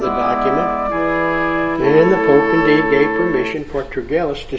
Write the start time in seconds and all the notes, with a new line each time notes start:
0.00 G#3 B3 E4 D5
0.89 E3 E4 G#4
1.79 A3 A4 C#5